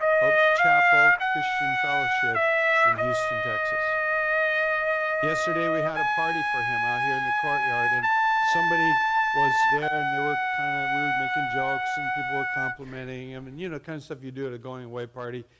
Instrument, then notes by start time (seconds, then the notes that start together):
trumpet
0.00 D#5
0.57 F5
1.19 F#5
2.34 E5
2.97 D#5
5.94 G#5
8.02 A5
9.81 F#5